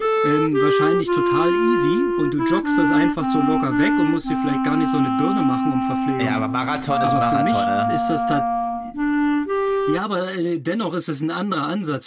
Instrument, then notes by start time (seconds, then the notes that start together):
clarinet
0.00 A4
0.51 G4
1.04 F4
2.36 E4
2.62 D4
3.18 C4
3.67 D4
4.23 C4
6.84 A#3
8.94 D4
9.45 G4